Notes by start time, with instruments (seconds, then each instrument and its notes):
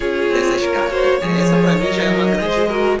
0.00 cello C#4, viola F4, violin G#4 C#5
0.30 cello C4
0.59 cello A#3, violin A#4
0.90 viola F#4, violin C5
1.19 cello F3, viola G#4, violin C#5
1.79 cello F#3, viola A#4, violin D#5
2.39 cello G#3, viola G#4, violin C5
2.68 viola F#4, violin A#4